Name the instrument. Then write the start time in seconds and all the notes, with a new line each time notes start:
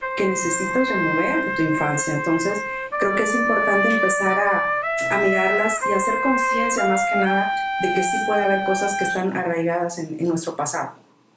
trumpet
0.01 C5
2.91 D5
4.82 E5
5.81 C5
6.77 F5
7.25 G5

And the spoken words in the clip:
que necesitas remover de tu infancia. Entonces, creo que es importante empezar a, a mirarlas y hacer conciencia más que nada de que sí puede haber cosas que están arraigadas en, nuestro pasado.